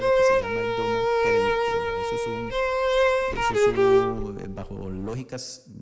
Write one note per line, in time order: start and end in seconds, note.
0.00 0.42 C5
0.42 2.50 A#4
2.50 3.33 C5
3.36 3.53 A#4
3.53 3.74 G#4
3.75 4.17 G4